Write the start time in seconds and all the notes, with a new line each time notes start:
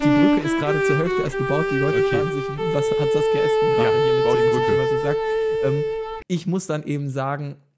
0.00 D4
0.43 E4
0.65 G4
1.05 F#4
1.31 G4
2.57 A4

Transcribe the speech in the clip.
Die Brücke ist gerade zur Hälfte erst gebaut. Die Leute okay. fragen sich, was hat Saskia Esken gerade ja, hier mit dem zu tun, was ich sag. Ähm, ich muss dann eben sagen,